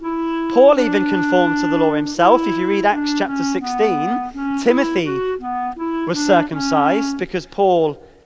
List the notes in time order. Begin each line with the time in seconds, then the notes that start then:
0.00 E4
0.72 D4
2.16 E4
2.89 D4
3.24 C#4
3.59 B3
4.33 C#4
4.65 E4
5.03 F#4
5.38 B3
5.76 E4
6.11 D4
6.50 C#4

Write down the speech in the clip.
Paul even conformed to the law himself. If you read Acts chapter 16, Timothy was circumcised because Paul